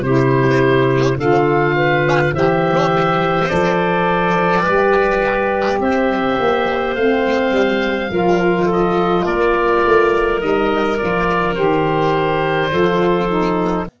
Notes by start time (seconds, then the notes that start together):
0.00 C3 E4 G4 C5
1.16 D3 F4 A4 F5
1.75 B4
2.32 E3 G4 C5 E5
3.48 F3 A4 D5
4.61 G3 G4 B4
5.79 C4 C5 E5
6.39 A#3
6.94 A3 C4 F5
7.52 G3
8.09 F3 F4 A#4
8.64 A4
8.72 D#5
9.24 A#3 A#4 D5
9.85 A3
10.39 G3 D#4 D#5
10.98 F3 F4 D5
11.54 D#3 G4 C5
12.71 F3 F4 A4
13.28 D#4